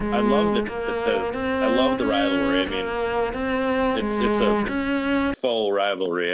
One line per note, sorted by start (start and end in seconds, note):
0.00 0.66 G#3
0.68 1.33 A#3
1.33 1.99 C4
1.99 2.65 C#4
2.68 3.33 A#3
3.33 3.99 C4
3.99 4.66 G#3
4.68 5.34 C#4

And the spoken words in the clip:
I love the, the the I love the rivalry. I mean, it's it's a full rivalry.